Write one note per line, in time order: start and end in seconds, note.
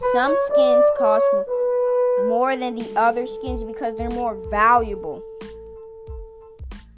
0.01 0.23 B4
0.23 0.48 C#5
0.50 0.95 D5
0.95 1.43 C#5
1.47 2.43 B4
2.43 6.64 A4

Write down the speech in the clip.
Some skins cost more than the other skins because they're more valuable.